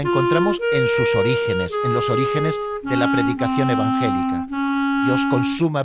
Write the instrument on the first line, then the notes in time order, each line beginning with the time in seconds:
clarinet
0.02 F4
0.58 A#4
1.69 G#4
2.82 C#4
3.36 C4
4.49 C#4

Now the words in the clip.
encontramos en sus orígenes, en los orígenes de la predicación evangélica. Dios con suma